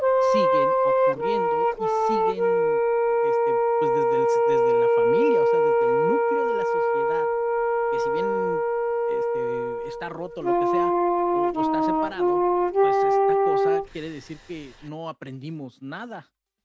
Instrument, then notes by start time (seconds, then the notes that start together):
saxophone
0.00 C5
1.16 A#4
1.77 A4
2.34 A#4
10.39 F4
11.52 D#4
12.14 F4
12.71 G4